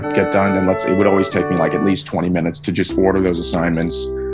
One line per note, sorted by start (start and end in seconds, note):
0.00 0.65 D4
0.00 0.98 A4
0.00 0.65 D5
0.00 0.67 F#5
0.65 1.30 A3
0.65 1.30 C#5
0.65 1.31 E5
0.98 1.31 G4
1.30 1.95 D3
1.30 1.97 F#4
1.30 1.99 A4
1.30 1.96 D5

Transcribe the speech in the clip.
get done, and let's it would always take me like at least 20 minutes to just order those assignments,